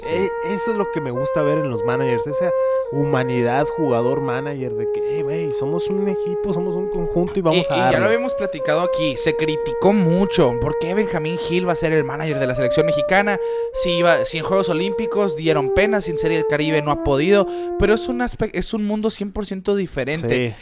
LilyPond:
\new Staff \with { instrumentName = "horn" } { \time 4/4 \tempo 4 = 105 ais'2 c''4 ais'4 | c''4 ais'2. | gis'1~ | gis'4 cis''2 c''4 |
ais'1~ | ais'4. dis''8 d''4 ais'4 | c''4 ais'2 g'4 | a'4 d'8 e'8 f'2 | }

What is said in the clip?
sí. Eh, eso es lo que me gusta ver en los managers, esa humanidad jugador-manager de que, hey, güey, somos un equipo, somos un conjunto y vamos y, a y ya lo habíamos platicado aquí, se criticó mucho. ¿Por qué Benjamín Gil va a ser el manager de la selección mexicana? Si, iba, si en Juegos Olímpicos dieron pena, sin Serie del Caribe no ha podido. Pero es un, aspe- es un mundo 100% diferente.